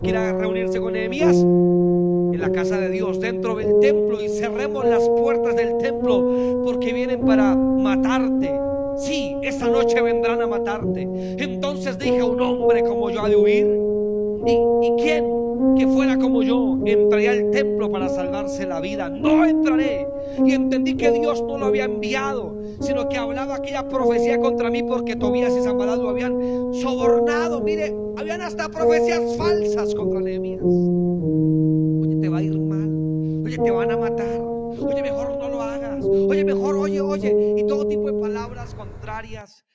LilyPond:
\new Staff \with { instrumentName = "tuba" } { \time 4/4 \tempo 4 = 50 fis4 f4 fis4 gis4 | ais4 b4 c'4 cis'4 | ais4 fis4 b8 ais8 gis4 | ais4 c'4 gis4 cis'4 |
dis'8 cis'8 c'8 ais8 gis4 cis'4 | ais4 b4. ais8 gis4 | ais8 gis8 fis8 f8 dis2 | ais4 cis'4 g4 gis4 | }